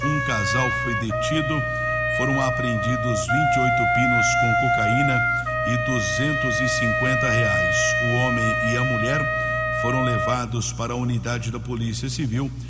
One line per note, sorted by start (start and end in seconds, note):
0.00 1.06 C#5
1.09 3.27 D#5
3.27 5.45 F5
5.45 10.36 D#5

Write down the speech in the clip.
Um casal foi detido. Foram apreendidos 28 pinos com cocaína e 250 reais. O homem e a mulher foram levados para a unidade da Polícia Civil,